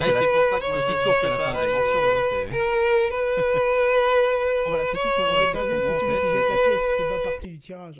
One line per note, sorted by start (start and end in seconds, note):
0.00 0.60 B4
0.60 1.53 C#5
1.53 2.46 B4
2.51 3.10 A#4
3.10 4.94 B4
4.94 5.54 C#5
5.54 7.39 B4